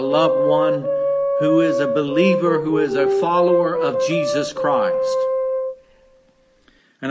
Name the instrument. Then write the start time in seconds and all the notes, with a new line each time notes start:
horn
0.00 C5
0.81 C#5
2.07 C5
2.44 A#4
2.68 G#4
2.87 G4
3.30 C5
3.71 B4
3.91 C5
4.10 D5
4.55 C5